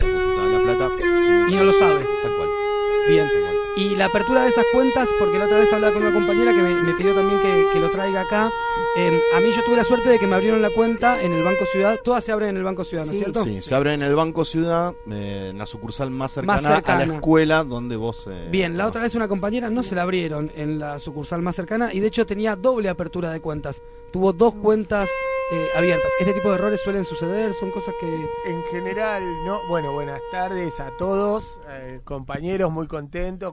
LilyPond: \new Staff \with { instrumentName = "violin" } { \time 4/4 \tempo 4 = 60 fis'4 f'8 g'8 gis'2 | ais'4 gis'4 f'4 g'4 | ais'2. c''4 | ais'1~ |
ais'1~ | ais'1~ | ais'4 c''2 ais'4~ | ais'1 | }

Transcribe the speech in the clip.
depositada la plata y nunca Y no lo sabe. Tal cual. Bien. Y la apertura de esas cuentas, porque la otra vez hablaba con una compañera que me, me pidió también que, que lo traiga acá. Eh, a mí yo tuve la suerte de que me abrieron la cuenta en el Banco Ciudad. Todas se abren en el Banco Ciudad, ¿no es cierto? Sí, se abre en el Banco Ciudad, eh, en la sucursal más cercana, Más cercana. a la escuela donde vos... eh, Bien, la otra vez una compañera no se la abrieron en la sucursal más cercana y de hecho tenía doble apertura de cuentas. Tuvo dos cuentas eh, abiertas. Este tipo de errores suelen suceder, son cosas que... En general, no. Bueno, buenas tardes a todos, eh, compañeros, muy contentos,